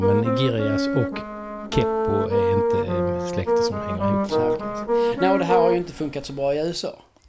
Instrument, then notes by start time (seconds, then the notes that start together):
bassoon
0.00 A#3
0.23 C4
0.57 C#4
1.11 G#3
1.71 A3
2.29 A#3
2.86 F3
3.45 A#3
3.70 G#3
3.98 G3
4.29 D#3
4.58 G#3
4.86 A#3
5.15 C#4
5.47 A#3